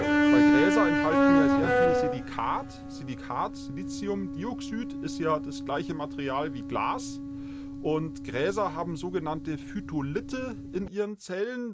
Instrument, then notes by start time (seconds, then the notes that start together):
double bass
0.00 D4
1.09 C#4
1.64 B3
2.15 C#4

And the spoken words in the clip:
Weil Gräser enthalten ja sehr viel Silikat. Silikat, Siliziumdioxid, ist ja das gleiche Material wie Glas. Und Gräser haben sogenannte Phytolithe in ihren Zellen.